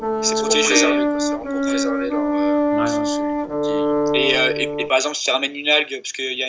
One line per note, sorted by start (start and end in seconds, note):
0.00 0.68 A3
0.68 1.38 D4
1.43 2.08 C#4
2.08 3.48 D4
3.48 4.87 D3